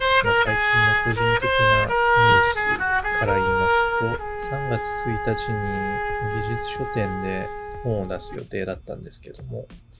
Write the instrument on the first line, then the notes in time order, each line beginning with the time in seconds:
oboe
0.00 C5
0.24 A#4
0.45 G#4
1.16 A#4
1.41 C5
1.88 A#4
2.55 G#4
2.78 F#4
3.03 G#4
3.26 A#4
4.19 G#4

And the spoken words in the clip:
まあ、最近の個人的なニュース から言いますと、3月1日に技術書店で 本を出す予定だったんですけども、